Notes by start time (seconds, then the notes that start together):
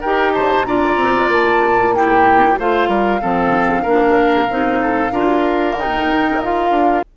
0.00 D#4 G4 A#4 G5
0.33 C5 A5
0.64 D4 F4 D5 A#5
0.96 C4
1.28 A#3 A5
1.95 E4 G4 G5
2.58 A3 F4 C5 F5
2.88 G3 A#4
3.21 F3 C4 A4
3.82 A#3 D4 A#4
4.49 C4 D#4
4.81 A4
5.11 D4 F4 A#4
5.76 D#4 G5
6.42 F4 F5
6.70 D4